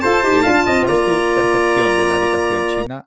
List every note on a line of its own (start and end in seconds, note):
0.00 0.22 F4
0.00 0.23 A4
0.00 0.42 C5
0.00 0.84 A5
0.22 0.43 D#4
0.22 0.44 G4
0.42 0.66 D4
0.42 2.85 F4
0.42 0.63 F5
0.65 0.87 C4
0.65 0.86 D#5
0.87 2.87 A#3
0.87 2.87 D5
0.87 2.86 A#5